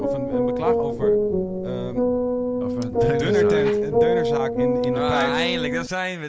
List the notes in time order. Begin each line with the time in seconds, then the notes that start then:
0.00 C#4
0.31 B3
0.63 A#3
1.00 G#3
1.30 F#3
1.94 B3
2.94 A#3
3.25 G#3
3.91 A#3
4.55 B3